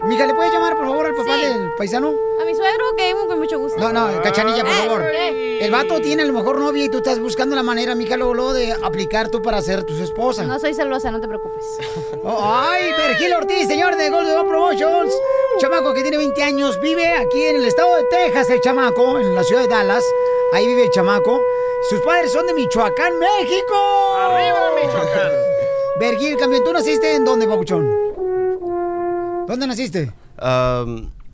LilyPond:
\new Staff \with { instrumentName = "horn" } { \time 4/4 \tempo 4 = 65 a'4 ais'4 a'2~ | a'1~ | a'1~ | a'2~ a'8 g'4.~ |
g'8 c''4 cis''4 b'4.~ | b'1~ | b'1 | cis''8 b'8 a'4 gis'8 fis'8 f'4 | }